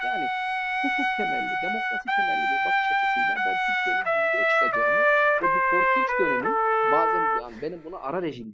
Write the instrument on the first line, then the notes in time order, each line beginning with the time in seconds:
trumpet
0.00 F#5
2.07 G5
3.36 F#5
4.05 E5
4.72 D5
5.42 C5
6.08 B4
6.43 A4